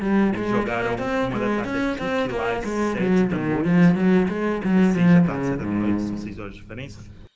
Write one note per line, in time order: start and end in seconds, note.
0.00 0.33 G3
0.35 0.67 G#3
0.67 0.98 A#3
0.98 1.31 C4
1.32 1.64 G#3
1.64 1.97 C#4
1.98 2.29 C4
2.29 2.62 A#3
2.64 2.97 G#3
2.98 3.31 F#3
3.32 3.64 D#3
3.64 3.94 F3
3.94 4.27 F#3
4.29 4.62 G#3
4.63 4.94 F#3
4.94 5.27 F3
5.27 5.60 C#3
5.61 6.27 G#2